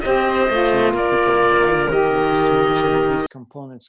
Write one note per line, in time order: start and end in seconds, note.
0.00 0.49 C4
0.00 0.48 G4
0.00 0.92 C5
0.00 0.93 D#5
0.49 0.94 A3
0.49 1.88 F4
0.92 1.87 A#3
0.92 3.25 A#4
0.92 1.90 D5
1.88 3.26 D#3
1.88 3.26 G4
1.88 3.26 D#5